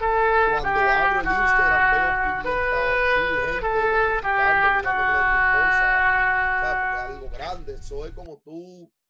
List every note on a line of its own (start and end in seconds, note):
0.00 0.60 A4
0.63 1.23 G4
1.24 2.44 F#4
2.44 3.62 B4
3.62 4.22 A4
4.22 4.82 G4
4.84 7.24 F#4